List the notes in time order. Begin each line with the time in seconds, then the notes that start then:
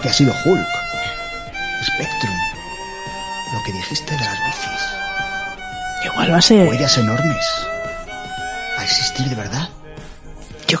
0.00 F5
1.53 G5
2.03 A5
2.54 A#5
4.07 A5
4.56 G5
5.57 F#5
6.56 E5
8.06 F#5